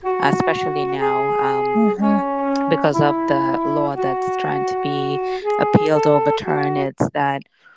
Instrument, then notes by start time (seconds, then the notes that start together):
saxophone
0.02 F#4
0.97 G#4
1.97 C#4
2.91 E4
3.93 F#4
5.41 G#4
5.91 A4
6.41 F#4